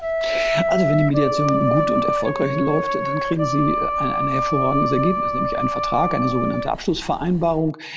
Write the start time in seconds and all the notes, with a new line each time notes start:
0.00 E5
1.13 D5
2.23 C#5
3.37 D5